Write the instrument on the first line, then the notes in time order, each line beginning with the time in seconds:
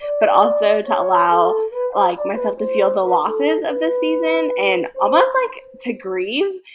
horn
0.00 D5
0.84 C#5
1.28 A4
1.71 B4
1.91 C5
2.17 D5
2.35 B4
2.58 C5
3.02 B4
3.24 A4
3.64 B4
4.95 C5